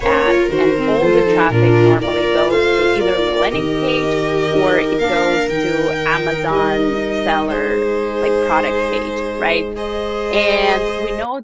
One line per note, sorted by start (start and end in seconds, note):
0.00 0.49 A#3
0.00 0.26 C#4
0.00 0.22 C5
0.00 0.47 C#5
0.25 0.49 F4
0.25 1.00 A#4
0.49 0.99 D#3
0.49 0.74 F#4
0.49 1.47 C5
0.77 1.01 C4
1.00 1.49 F3
1.00 1.26 F4
1.00 1.50 A4
1.26 1.51 D#4
1.47 1.99 A#2
1.47 2.01 D4
1.47 1.99 F4
1.47 1.97 A#4
1.99 2.49 A#3
1.99 3.50 F4
1.99 2.49 A#4
1.99 2.50 D5
2.49 2.99 A3
2.49 2.99 C5
2.49 3.00 F5
2.99 3.50 A#3
2.99 7.49 A#4
2.99 3.50 D5
3.50 4.51 D#3
3.50 5.00 G4
3.50 4.98 D#5
4.51 4.98 D#4
4.98 5.48 A#3
4.98 5.51 D4
4.98 5.48 F5
5.48 6.48 D#3
5.48 9.75 D#4
5.48 6.48 G5
6.48 7.48 G3
6.48 7.48 D#5
7.48 11.23 G#3
7.48 9.75 G#4
7.48 9.73 C5
9.75 11.25 G#4
9.75 11.25 C5
9.75 11.25 D#5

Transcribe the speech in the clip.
ads, and all the traffic normally goes to either the landing page or it goes to Amazon seller like product page, right? And we know